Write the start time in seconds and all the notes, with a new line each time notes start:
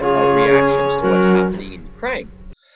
0.00 C#3 F4 G#4 C#5
0.50 C#4
1.00 F#3 F#4 A#4